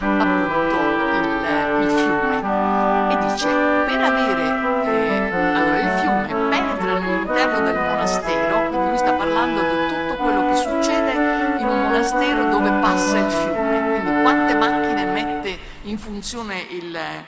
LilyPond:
<<
  \new Staff \with { instrumentName = "flute" } { \time 4/4 \tempo 4 = 124 b'2 ais'8 a'4.~ | a'4 g'2 d''4 | e''2. fis''4~ | fis''4 cis''2 dis''4~ |
dis''4 e''4 fis''4 gis''4~ | gis''4 fis''4 e''4 fis''4~ | fis''2. e''4~ | e''4 fis''2. | }
  \new Staff \with { instrumentName = "oboe" } { \time 4/4 g'1 | fis'4 d'2 g'4~ | g'2 a'2~ | a'4 e'4 a'8 gis'8 fis'4 |
b'8 a'8 gis'4 b'2~ | b'2~ b'8 a'4. | cis''4 fis'4 b'2 | a'1 | }
  \new Staff \with { instrumentName = "clarinet" } { \time 4/4 d'4 e'2 d'4~ | d'8 c'8 b2 d'4 | c'2. d'4 | a8 b8 cis'4 fis'8 e'8 dis'8 cis'8 |
b4 e'4. dis'8 e'4~ | e'4 d'4 e'4 d'4 | cis'4 d'2. | cis'4 d'2. | }
  \new Staff \with { instrumentName = "bassoon" } { \time 4/4 g8 fis8 e8 d8 cis4 d4~ | d4 g2 b4 | c'4. b8 a8 g8 f8 e8 | fis8 g8 a8 gis8 fis4 b8 a8 |
gis8 fis8 e4 b4 e4~ | e4 b4 cis'4 d'8 cis'8 | b8 ais8 b8 a8 g8 fis8 g8 e8 | a4 d2. | }
>>